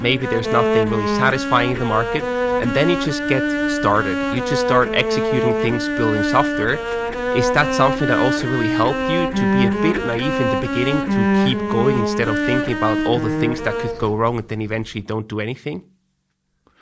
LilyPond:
\new Staff \with { instrumentName = "cello" } { \time 4/4 \tempo 4 = 137 cis'8 b8 a4 gis4 cis'4 | ais4 b4 cis'4 d'4~ | d'4 cis'4 b4 a4~ | a4 d'2~ d'16 ais8.~ |
ais16 b4 c'4 d'4 dis'8.~ | dis'16 c'4 g4 gis8 ais8 c'8.~ | c'16 cis'4 g4 gis4.~ gis16 | d'4 dis'4 dis4 ais4 | }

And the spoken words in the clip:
Maybe there's nothing really satisfying in the market. And then you just get started. You just start executing things, building software. Is that something that also really helped you to be a bit naive in the beginning to keep going instead of thinking about all the things that could go wrong and then eventually don't do anything?